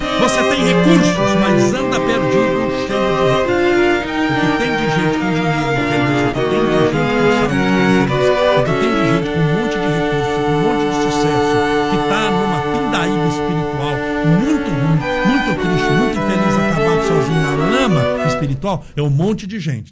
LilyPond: <<
  \new Staff \with { instrumentName = "violin" } { \time 4/4 \tempo 4 = 104 dis''4 d''2 c''4~ | c''4 dis''4 f''4 g''4~ | g''4 f''2 dis''4 | f''4 fis''4 d''4 e''4 |
fis''1~ | fis''1~ | fis''2 g''4 fis''4 | e''2 fis''8 e''8 d''8 e''8 | }
  \new Staff \with { instrumentName = "violin" } { \time 4/4 d''8 c''4. b'4 g'4~ | g'4 c''4. ais'4.~ | ais'2~ ais'8 gis'8 fis'4 | gis'4 ais'4 b'4 a'4~ |
a'1~ | a'1~ | a'2 b'4 fis'4 | b'4 a'8 g'8 fis'2 | }
  \new Staff \with { instrumentName = "viola" } { \time 4/4 dis'8 g'8 gis'8 d'8 g'8 f'8 dis'4~ | dis'4 g'4 f'4 dis'8 d'8 | dis'2 d'4 ais4 | b4 cis'4 fis'8 g'8 fis'8 e'8 |
d'1~ | d'1~ | d'1~ | d'4 cis'2 b4 | }
  \new Staff \with { instrumentName = "cello" } { \time 4/4 c'4 f4 g4 c4~ | c4 c'4 d'4 dis'4 | dis4 ais4 ais,4 dis4 | gis4 fis4 b4 cis'4 |
d'2 d2~ | d1 | d'4 cis'4 b4 a4 | g4 a4 ais4 b4 | }
>>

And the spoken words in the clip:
Você tem recursos, mas anda perdido, cheio de recursos. O que tem de gente com dinheiro infeliz, o que tem de gente com saúde que é infeliz, o que tem de gente com um monte de recursos e com um monte de sucesso, que está numa pindaíba espiritual muito ruim, muito triste, muito infeliz, acabado sozinho na lama espiritual, é um monte de gente.